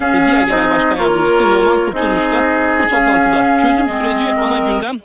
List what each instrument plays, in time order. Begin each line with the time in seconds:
0.00 bassoon C#4, clarinet C#4, oboe G#4, flute F5
0.48 bassoon C4, clarinet D#4, flute D#5
0.95 bassoon A#3, clarinet F4, oboe A#4, flute C#5
1.92 bassoon C4, clarinet D#4, oboe G#4, flute D#5
2.89 bassoon C#4, clarinet C#4, flute F5
3.85 bassoon G#3, clarinet C4, flute D#5
4.36 oboe A#4